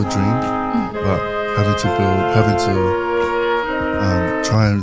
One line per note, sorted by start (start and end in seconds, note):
0.00 0.91 G#2
0.00 0.90 C4
0.00 0.94 D#4
0.00 0.91 G#4
0.90 1.82 G#3
0.90 1.81 G#4
0.90 2.74 C5
0.90 1.82 D#5
1.82 2.73 A3
1.82 3.62 F4
1.82 2.73 F5
2.73 3.64 A#3
2.73 4.08 A#4
2.73 3.64 C#5
3.62 4.55 C4
3.62 4.53 D#4
3.68 4.55 D#5
4.08 4.53 A4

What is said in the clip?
a dream, Mhm. but having to build, having to um, trying